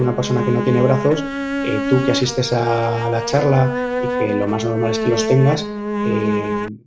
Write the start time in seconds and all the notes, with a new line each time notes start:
0.00 G#3
1.12 C#4
2.24 A#3
3.36 B3
4.47 A3
5.57 G#3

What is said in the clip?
una persona que no tiene brazos, eh, tú que asistes a la charla y que lo más normal es que los tengas, eh,